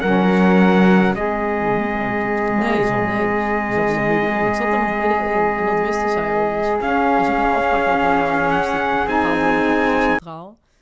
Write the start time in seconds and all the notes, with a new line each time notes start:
0.00 F#3 C#4 A#4 F#5
1.14 G#3 C4 G#4 D#5
6.80 C#4 F5
8.50 F#5
9.06 C4 D#4 G#5